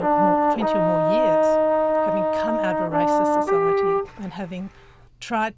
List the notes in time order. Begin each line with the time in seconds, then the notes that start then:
0.00 D4
0.61 D#4
2.91 D4
3.47 G4